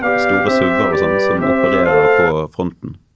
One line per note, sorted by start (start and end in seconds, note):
0.00 0.46 B3
0.00 1.85 G4
0.00 0.46 D5
0.00 0.47 F5
0.46 0.91 C4
0.46 0.92 C5
0.46 0.92 E5
0.91 1.37 G3
0.91 1.39 B4
0.91 1.38 D5
1.39 1.86 C4
1.39 2.31 C5
1.39 1.85 E5
1.85 2.32 A3
1.85 2.31 A4
1.85 2.31 F5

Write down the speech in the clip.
store SUV-er og sånn, som opererer på fronten